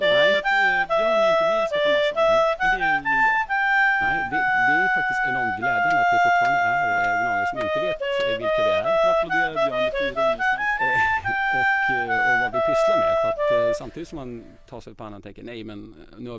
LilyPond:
\new Staff \with { instrumentName = "clarinet" } { \time 4/4 \tempo 4 = 139 d''4 g''4 e''2 | d''4 e''4 fis''8 g''8 a''4 | g''2 fis''2~ | fis''4 f''2.~ |
f''4. dis''4 cis''4 dis''8~ | dis''8 e''4 fis''8 e''8 dis''8 cis''8 e''8 | fis''8 gis''8 a''4 g''2 | fis''4 e''2 d''4 | }